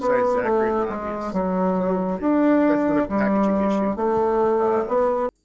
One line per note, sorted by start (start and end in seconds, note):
0.00 0.42 B3
0.42 0.86 A3
0.88 1.32 G#3
1.32 2.20 F#3
2.20 3.08 D4
3.08 3.96 G3
3.96 4.84 A3
4.88 5.29 B3